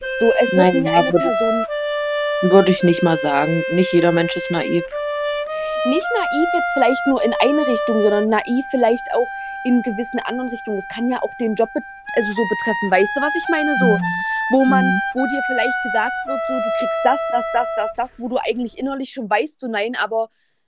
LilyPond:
\new Staff \with { instrumentName = "clarinet" } { \time 4/4 \tempo 4 = 107 c''4. d''8 e''4 d''4~ | d''4 c''2.~ | c''8. d''4 dis''4 f''4~ f''16~ | f''8. d''2 g''4~ g''16~ |
g''1~ | g''4. gis''8 ais''4 gis''4 | g''4 a''4 g''4 fis''4~ | fis''4 e''2. | }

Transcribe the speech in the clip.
So, es wird Nein, nie ja, eine Person, würde ich nicht mal sagen. Nicht jeder Mensch ist naiv. nicht naiv jetzt vielleicht nur in eine Richtung, sondern naiv vielleicht auch in gewissen anderen Richtungen. Das kann ja auch den Job also so betreffen. Weißt du, was ich meine? So, wo man, Mhm. wo dir vielleicht gesagt wird, so, du kriegst das, das, das, das, das, wo du eigentlich innerlich schon weißt, so nein, aber